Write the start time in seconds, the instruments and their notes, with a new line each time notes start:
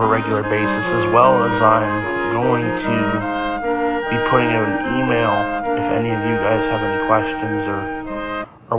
0.00 bassoon G#3, clarinet C4, oboe D#4, flute G#4
0.21 clarinet C#4, flute A#4
0.41 clarinet D#4, oboe G#4, flute C5
0.61 bassoon G3
0.79 bassoon F3, clarinet F4, flute C#5
1.19 bassoon G3, clarinet D#4, flute A#4, oboe A#4
1.61 bassoon G#3, flute C5
1.80 oboe G#4
2.00 bassoon C#3, clarinet F4, flute A#4
2.40 bassoon D#3, clarinet D#4, oboe G4
2.61 bassoon F3, oboe G#4
2.81 bassoon G3, oboe A#4, flute D#5
3.19 bassoon G#3, oboe C5, flute F5
3.61 bassoon A#3, clarinet D4, oboe A#4
4.01 bassoon D#3, clarinet D#4, flute G5
4.42 bassoon D#4
4.62 bassoon D4
4.82 bassoon C4, oboe C5
5.06 bassoon A#3
5.23 bassoon G#3, flute F5
5.62 bassoon A#3, clarinet D4, oboe A#4
6.04 bassoon D#3, clarinet D#4, flute G5
8.05 bassoon G#3, oboe C5, flute D#5